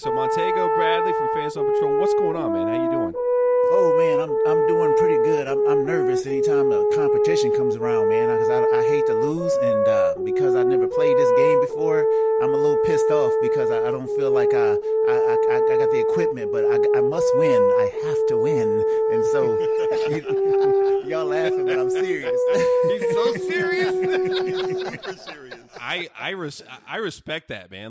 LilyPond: \new Staff \with { instrumentName = "horn" } { \time 4/4 \tempo 4 = 77 a'2 gis'4 e'4 | b'4. a'4. gis'8 fis'8 | gis'2 a'2 | cis''4 fis'4 b'4 a'4~ |
a'2 gis'4 a'4~ | a'4 gis'4 b'4 a'4~ | a'2 g'4 fis'4~ | fis'8 b'4 ais'8 fis'2 | }